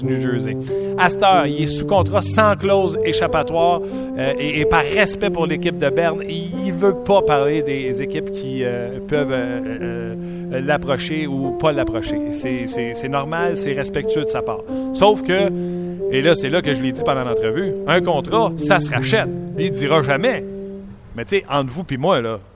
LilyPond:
\new Staff \with { instrumentName = "tuba" } { \time 4/4 \tempo 4 = 92 c4 g4 d4 g,4 | g8 a8 b8 g8 c'8 b8 a8 g8 | f4 g4 c'8 b8 a4 | g2 c'4 f4~ |
f4. f'8 e'8 d'8 c'8 ais8~ | ais8 g4 a4 c'4 f8~ | f8 g4 c'8 ais8 a8 g8 f8 | e8 d8 c8 f8 g2 | }